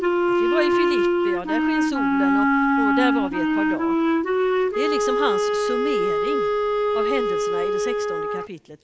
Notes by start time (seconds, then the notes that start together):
0.00 F4
1.44 D#4
1.91 C#4
3.31 D#4
3.77 E4
4.24 F#4
4.71 G#4